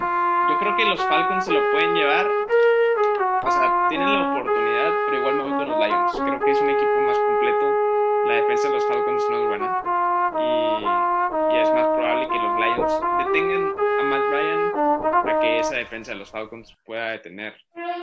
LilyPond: \new Staff \with { instrumentName = "trombone" } { \time 4/4 \tempo 4 = 122 f'2 fis'4 gis'4~ | gis'4 ais'4 gis'8 fis'8 f'4 | cis'4 gis'2 cis'8 dis'8 | f'8 cis'8 gis'2.~ |
gis'2.~ gis'8 fis'8 | f'4 dis'4 f'4 dis'4~ | dis'4 f'4 dis'8 f'8 g'4 | gis'2 d'8 dis'16 f'16 dis'4 | }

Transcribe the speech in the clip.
yo creo que los Falcons se lo pueden llevar. O sea, tienen la oportunidad, pero igual me voy con los Lions. Creo que es un equipo más completo la defensa de los Falcons no es buena y, es más probable que los Lions detengan a Matt Ryan a que esa defensa de los Falcons pueda detener